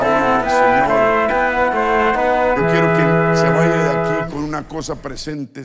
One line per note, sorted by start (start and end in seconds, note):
0.00 0.40 C4
0.00 2.13 E4
0.00 0.43 A4
0.00 0.20 E5
0.20 0.41 F#5
0.40 0.83 B3
0.40 0.86 B4
0.40 0.87 G5
0.86 1.29 A3
0.86 1.27 C5
0.86 1.29 E5
1.27 1.72 B3
1.27 1.70 B4
1.27 1.50 G5
1.51 2.58 F#5
1.72 2.14 A3
1.72 2.17 C5
2.13 2.57 B3
2.13 2.56 D#4
2.13 4.31 B4
2.56 4.30 E3
2.56 4.27 G#4
2.56 4.31 E5